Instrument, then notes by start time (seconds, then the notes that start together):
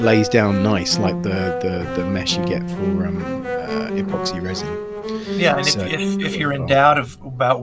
double bass
0.00 B3
0.46 C4
0.91 F3
1.35 B3
1.83 C4
2.29 F3
2.74 G3
3.21 C4
3.43 B3
3.66 A3
3.86 G3
4.10 F#3
4.57 G#3
5.02 A3
5.24 G3
5.49 F#3
5.94 G3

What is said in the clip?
lays down nice like the the the mesh you get for um uh, epoxy resin. Yeah, and if So if, if works you're in doubt of about